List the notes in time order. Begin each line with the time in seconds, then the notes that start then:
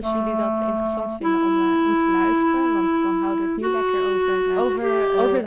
0.02 A3
1.21 E4
3.60 F#4
4.80 G4